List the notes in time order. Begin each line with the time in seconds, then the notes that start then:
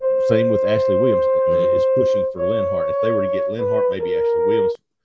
0.00 C5
2.35 C#5
3.57 B4
3.99 A#4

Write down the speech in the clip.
same with Ashley Williams Mhm. is pushing for Lenhardt. If they were to get Lenhardt, maybe Ashley Williams